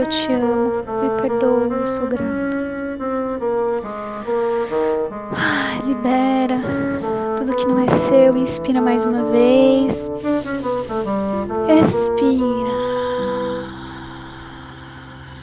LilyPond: \new Staff \with { instrumentName = "bassoon" } { \time 4/4 \tempo 4 = 141 dis'4 ais4 a4 ais4 | c'4 cis'2 c'4 | ais4 gis4 ais4 dis4 | gis2.~ gis8 cis'8~ |
cis'8 a4 b4 e4.~ | e8 a4 d2~ d8 | d'8 cis'8 b8 a8 g4 a4 | ais4 b2. | }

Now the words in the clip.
eu te amo, me perdoa, eu sou grato. Libera tudo que não é seu, inspira mais uma vez. Expira.